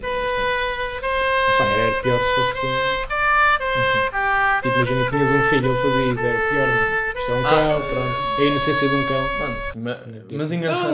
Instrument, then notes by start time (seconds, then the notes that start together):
oboe
0.03 B4
1.02 C5
2.03 B4
2.54 C5
3.09 D5
3.59 C5
4.12 G4
4.62 C5
4.85 B4
5.11 A4
5.62 B4
6.16 A4
7.14 B4
7.68 C#5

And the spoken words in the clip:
é estranho. É Pá, estranho. era, era pior se fosse um. Ok. Tipo, imagina que tinhas um filho, ele fazia isso, era o pior, não é? Isto é um Ah, cão, eh, pronto. É a inocência de um cão. Mano, ma- Tipo, mas Ah, engraçado.